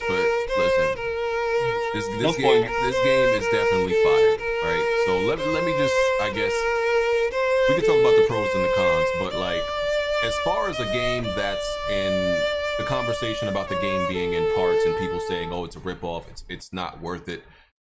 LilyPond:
\new Staff \with { instrumentName = "violin" } { \time 4/4 \tempo 4 = 123 ais'4 c''4 ais'2~ | ais'4 a'8 ais'8 c''4 ais'4 | a'4 ais'2 c''4~ | c''4 ais'2 c''4 |
a'4 c''2 d''4~ | d''2 dis''4 d''4~ | d''1 | cis''4 a'2. | }